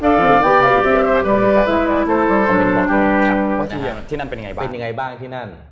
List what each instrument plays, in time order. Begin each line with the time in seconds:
0.00 bassoon D4, clarinet A4, oboe D5, flute F5
0.20 bassoon C4
0.42 bassoon B3, clarinet G4, flute G5
0.62 flute F5
0.82 bassoon C4, flute E5
1.05 oboe C5
1.23 bassoon G3, oboe B4, flute D5
1.64 bassoon G#3, clarinet E4, flute E5
1.86 flute D5
2.05 bassoon A3, oboe A4, flute C5
2.28 bassoon G3
2.46 bassoon F#3, clarinet D4
2.87 bassoon G3, oboe G4, flute B4